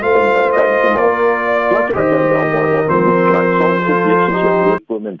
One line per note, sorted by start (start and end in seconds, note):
0.00 0.96 A3
0.00 1.90 F4
0.00 0.96 C5
0.00 0.50 F5
0.52 0.96 D#5
0.96 1.92 A#3
0.96 1.44 A#4
0.96 1.92 D5
1.44 1.92 D5
1.92 2.88 D#3
1.92 2.86 G4
1.92 2.42 C5
1.92 2.89 D#5
2.42 3.83 A#4
2.86 4.78 F3
2.86 3.81 C4
2.86 4.78 C5
3.82 4.29 F4
3.82 4.30 A4
4.31 4.78 D#4
4.31 4.78 G4